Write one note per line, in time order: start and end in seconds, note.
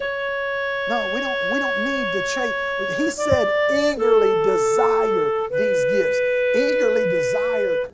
0.00 3.15 C#5
3.17 3.95 D5
3.96 5.50 A4
5.50 7.87 B4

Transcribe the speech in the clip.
No, we don't, we don't need to chase. He said, eagerly desire these gifts, eagerly desire